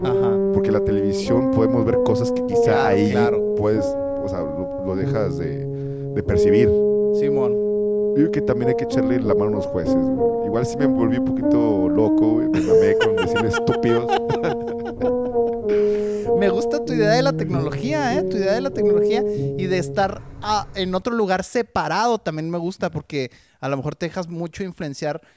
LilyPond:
\new Staff \with { instrumentName = "tuba" } { \time 4/4 \tempo 4 = 96 g2 c'4 b4 | ais4 gis4 cis'2 | cis2 gis2~ | gis4.~ gis16 ais8 c'8 gis8 cis'8 c'16~ |
c'16 ais4 c'4 d'4 dis'8.~ | dis'16 a4 ais2~ ais8. | b8 ais8 gis4 ais4 dis4 | cis4 fis4 gis4 cis4 | }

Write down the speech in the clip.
Ajá. Porque la televisión podemos ver cosas que quizá Claro, ahí claro. puedes, o sea, lo, lo dejas de, de percibir. Simón. Yo creo que también hay que echarle la mano a los jueces, güey. Igual sí me volví un poquito loco, güey. Me mamé con decirle estúpidos. Me gusta tu idea de la tecnología, ¿eh? Tu idea de la tecnología y de estar en otro lugar separado también me gusta porque a lo mejor te dejas mucho influenciar